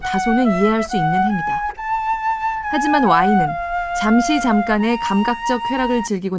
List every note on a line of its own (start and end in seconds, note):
0.01 0.43 F#5
0.43 0.87 E5
0.89 1.28 F#5
1.28 1.72 G#5
1.76 2.63 A5
2.63 3.06 G#5
3.06 3.46 F#5
3.46 4.77 F5
4.77 6.08 A#5